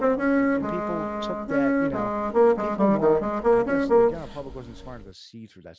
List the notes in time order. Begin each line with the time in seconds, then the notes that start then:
0.00 C4
0.17 C#4
0.61 G#3
1.47 C#4
1.92 G#3
2.33 A#3
2.56 G#3
2.77 G3
3.00 D#3
3.20 G#3
3.43 A#3
3.65 C#4
3.89 A#3